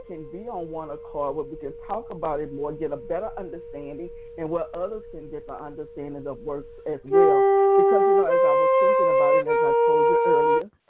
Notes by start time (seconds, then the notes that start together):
0.00 A#4
7.07 G4
8.26 C5
9.44 A#4